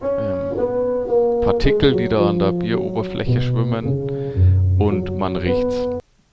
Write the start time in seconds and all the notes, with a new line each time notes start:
0.01 C#4
0.57 B3
1.07 A#3
1.63 G#3
1.92 F#3
2.17 F3
2.71 F#3
3.27 B2
3.84 C#3
4.34 F#2
4.89 F#3
5.45 B3